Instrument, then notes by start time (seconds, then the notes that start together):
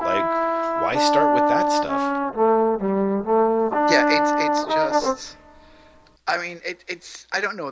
trombone
0.00 E4
0.93 D4
1.86 C#4
2.33 A3
2.78 G3
3.24 A3
3.73 D4
4.68 D#4
4.90 D4
5.03 C4